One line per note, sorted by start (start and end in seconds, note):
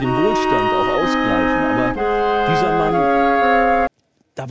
0.00 0.98 D#4
0.00 0.98 F#4
0.00 1.94 D#5
0.00 0.97 A#5
0.97 1.95 C4
0.97 1.95 D#4
0.97 1.94 G#5
1.95 2.90 G#3
1.95 3.87 G#4
1.95 2.92 C5
1.95 2.92 F#5
2.90 3.39 C#4
2.90 3.87 C#5
2.90 3.87 F5
3.39 3.87 C4